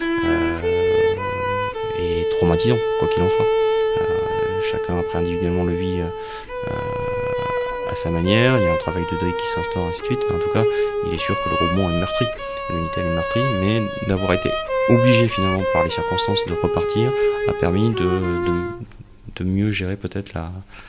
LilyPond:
\new Staff \with { instrumentName = "violin" } { \time 4/4 \tempo 4 = 102 e'4 a'4 b'4 a'4~ | a'1~ | a'2. b'4~ | b'2 c''4 ais'4~ |
ais'4 gis'2 cis''4 | dis''4 cis''2. | dis''4 c''4 cis''8 c''8 ais'4 | gis'2~ gis'8 fis'8 f'4 | }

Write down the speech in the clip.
euh, est traumatisant, quoi qu'il en soit. Euh, chacun après individuellement le vit euh, à sa manière, il y a un travail de deuil qui s'instaure, ainsi de suite, mais en tout cas, il est sûr que le groupement est meurtri, l'unité elle est meurtrie, mais d'avoir été obligé finalement par les circonstances de repartir a permis de, de, mieux gérer peut-être